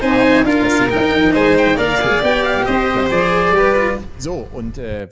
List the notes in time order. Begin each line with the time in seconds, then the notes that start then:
0.00 C4 D#4 C5 G#5
0.43 D4 F4 A#4 F5
0.89 D#4 G5
1.32 G#3 C5 G#5
1.57 G5
1.76 A#3 A#4 D5 F5
2.01 G#4
2.22 B3 G4 G5
2.43 F5
2.65 C4 C5 D#5
3.10 F3 G#4 D5
3.50 G3 G4 B4
3.75 F4